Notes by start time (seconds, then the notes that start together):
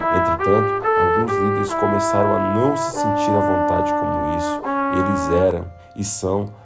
0.00 E4
0.39 G4
0.83 A4
1.27 G4
1.69 E4
2.94 D4
4.64 C#4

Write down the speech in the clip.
Entretanto, alguns líderes começaram a não se sentir à vontade como isso. Eles eram e são